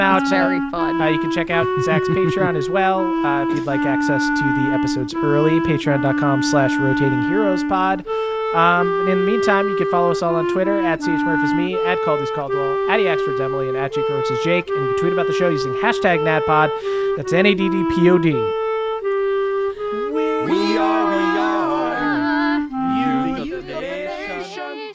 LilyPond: \new Staff \with { instrumentName = "clarinet" } { \time 4/4 \tempo 4 = 82 cis'4 e'4 fis'2 | e'4 d'2 e'4 | d'2. a'4 | g'2 f'8 e'8 d'4 |
a'4 g'2 a'4 | g'2 a'4 g'8 fis'8 | e'4 a'4 g'4 gis'8 a'8 | e'2 d'4 c'4 | }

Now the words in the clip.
out. It's very fun. Uh, you can check out Zach's Patreon as well uh, if you'd like access to the episodes early. Patreon.com slash rotating heroes pod. Um, but in the meantime, you can follow us all on Twitter at CHMurph is me, at Caldy's Caldwell, at EAxford's Emily, and at Jake Hurwitz is Jake. And you can tweet about the show using hashtag NADDPOD. That's N A D D P O D. We are, we are. The youth of the nation.